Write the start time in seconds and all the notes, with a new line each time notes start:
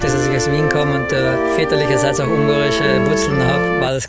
0.00 D4 F4 A4 D5
0.54 C4
1.12 A#3 E4 G4
1.64 D4
2.20 A3 E4 A4 C#5
2.81 G3
3.30 F3 F4 D5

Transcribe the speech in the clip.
das, dass ich aus Wien komme und äh, väterlicherseits auch ungarische Wurzeln habe, war das